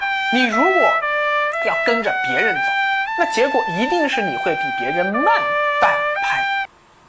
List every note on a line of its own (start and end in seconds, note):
0.00 0.50 G5
0.51 1.01 E5
1.01 1.52 D5
1.52 2.03 E5
2.05 2.55 F#5
2.55 3.06 G5
3.06 4.09 A5
4.11 5.13 G5
5.13 6.15 D5
6.15 6.65 G5